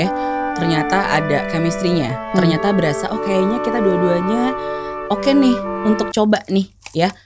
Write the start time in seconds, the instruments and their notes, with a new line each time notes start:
0.00 bassoon B3, clarinet D4, oboe D5, flute G5
0.53 bassoon A3, flute F#5
1.01 bassoon G3, clarinet B4, flute E5
2.06 bassoon A3, clarinet A4, oboe C#5
2.55 clarinet G4
3.07 bassoon D3, clarinet F#4, oboe A4, flute D5
5.10 bassoon G3, clarinet G4, oboe B4
5.62 clarinet F4, oboe A4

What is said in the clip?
Hmm. Ternyata ada chemistry-nya, ternyata berasa oh kayaknya kita dua-duanya oke nih untuk coba nih, ya.